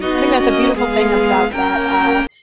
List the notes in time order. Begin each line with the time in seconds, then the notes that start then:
0.00 B3 D#4 F#4 D#5
0.38 A#3 C#4
0.73 G#3 B3 G#4 F5
1.51 A#3 C#4 A#4 G5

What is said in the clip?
i think that's a beautiful thing about that uh